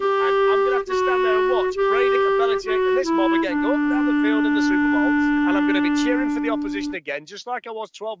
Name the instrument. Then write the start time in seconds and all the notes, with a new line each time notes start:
clarinet
0.00 G4
0.87 F#4
1.74 G4
2.63 F#4
3.02 E4
3.47 D4